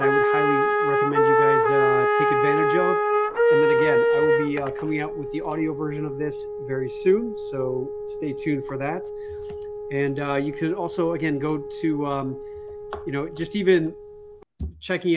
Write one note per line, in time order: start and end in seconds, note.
0.00 1.11 G#4
1.14 1.65 A4
1.65 3.31 G#4
3.35 4.46 A#4
4.46 14.43 G#4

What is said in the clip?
I would highly recommend you guys uh, take advantage of. And then again, I will be uh, coming out with the audio version of this very soon. So stay tuned for that. And uh, you could also, again, go to, um, you know, just even checking